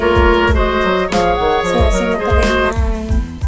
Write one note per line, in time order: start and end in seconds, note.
0.00 0.53 A#3
0.00 0.52 F4
0.00 0.54 A#4
0.00 0.54 C#5
0.52 0.80 G#3
0.52 1.07 F#4
0.52 1.08 C5
0.52 1.10 D#5
0.84 1.10 F#3
1.08 1.37 F3
1.08 1.90 G#4
1.08 2.17 C#5
1.08 1.35 F5
1.35 1.62 D#3
1.35 1.62 F#5
1.62 1.89 F3
1.62 2.72 D#5
1.91 2.18 F#3
1.91 2.17 A#4
2.17 2.72 G#3
2.17 2.44 G#4
2.17 2.72 C5
2.44 2.71 F#4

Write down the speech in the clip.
mm, se va haciendo cada vez más.